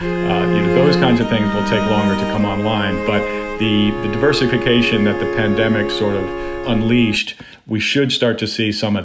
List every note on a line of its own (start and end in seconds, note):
0.00 1.17 F3
0.00 1.18 F4
0.00 1.20 G#4
0.00 1.20 C5
1.18 2.37 G3
1.18 3.58 D#4
1.18 2.40 A#4
1.18 2.39 D#5
2.37 3.57 G#3
2.37 7.17 G#4
2.37 3.58 C5
3.60 7.17 C#3
3.60 7.17 F4
3.60 7.17 C#5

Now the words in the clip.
Uh, you know those kinds of things will take longer to come online but the the diversification that the pandemic sort of unleashed we should start to see some of